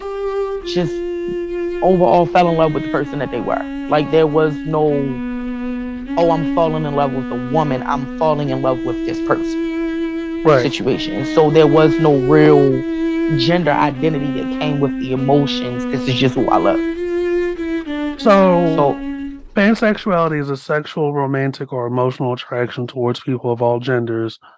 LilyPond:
\new Staff \with { instrumentName = "viola" } { \time 4/4 \tempo 4 = 99 g'4 f'2. | dis'4 cis'2. | b2 cis'4 b4~ | b2 e'2~ |
e'2 dis'4 e'4 | fis'4 e'4. d'8 c'4~ | c'4 b2 e'4 | f'4 e'8 d'8 cis'2 | }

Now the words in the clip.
just overall fell in love with the person that they were. Like there was no oh i'm falling in love with a woman. I'm falling in love with this person. Right. Situation. So there was no real gender identity that came with the emotions. This is just who i love. So so Pansexuality is a sexual, romantic, or emotional attraction towards people of all genders,